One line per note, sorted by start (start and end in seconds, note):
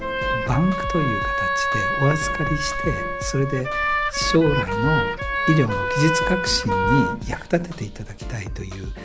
0.00 0.50 C5
0.50 3.64 C#5
3.64 4.12 D5
4.12 4.37 C#5
4.40 4.65 B4
4.66 5.17 A#4
5.17 5.68 C#5
5.68 6.67 B4
6.67 7.17 A#4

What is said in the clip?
バンクという形でお預かりしてそれで将来の医療の技術革新に役立てていただきたいという